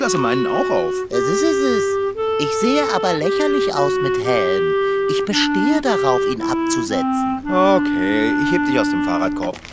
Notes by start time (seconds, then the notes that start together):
0.00 F#4
1.11 G4
2.14 A4
3.21 G4
3.72 F#4
4.22 G4
5.29 D4
5.83 G4
6.37 E4
6.87 C4
7.43 D4